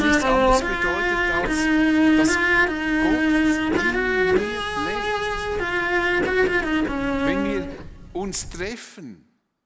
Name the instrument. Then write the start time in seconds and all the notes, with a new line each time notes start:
cello
0.00 D4
0.21 C4
0.61 F4
1.46 D#4
2.27 F4
2.67 D#4
3.76 F4
3.93 F#4
4.36 G#4
5.59 F4
6.25 F#4
6.47 F4
6.63 D#4
6.88 C#4